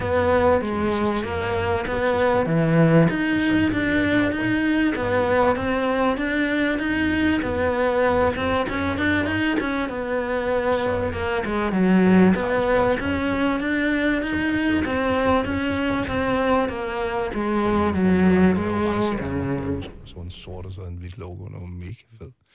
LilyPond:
\new Staff \with { instrumentName = "cello" } { \time 4/4 \tempo 4 = 97 b4 gis4 ais4 b4 | e4 dis'4 d'4 dis'4 | b4 c'4 d'4 dis'4 | b4. c'8 cis'8 d'8 dis'8 cis'8 |
b2 ais8 gis8 fis4 | b4 cis'4 d'4 dis'4 | c'4 cis'4 c'4 ais4 | gis4 fis4 gis4 cis4 | }